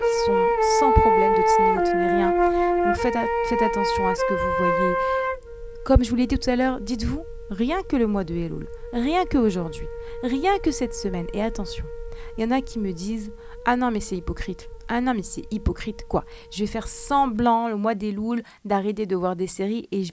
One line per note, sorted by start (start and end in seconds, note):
0.00 0.57 A#4
0.57 1.76 A4
1.76 2.96 F4
2.97 4.17 A#4
4.17 5.36 C5
5.36 17.36 A#4